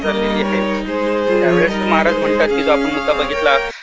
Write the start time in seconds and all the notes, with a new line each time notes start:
0.00 G3 A#3 A#4 D#5
0.42 D#4 C#5
0.86 G#3 G#4 C5
1.27 G3 F4
1.44 F3 C#5
1.64 G3 D#4 A#4 D#5
2.05 G#3 G#4 C5
2.49 C#4 F5
2.90 G#4 C#5
3.11 C4
3.32 A#3 A#4 G5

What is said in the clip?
झालेली आहे. त्यावेळेस महाराज म्हणतात, की जो आपण मुद्दा बघितला